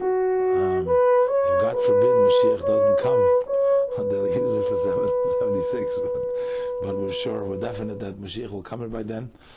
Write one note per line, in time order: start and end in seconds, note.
0.00 0.86 F#4
0.86 1.27 B4
1.27 1.70 C#5
1.73 2.59 B4
2.60 3.01 C#5
3.01 3.44 B4
3.46 3.88 C#5
3.88 8.19 B4